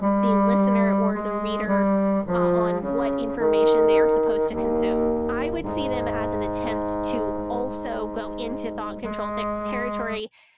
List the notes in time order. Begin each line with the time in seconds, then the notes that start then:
0.00 G3
1.13 G#3
1.67 G3
2.26 F3
2.81 C#3
3.38 D#3
4.50 D#2
5.62 G#2
9.03 G#3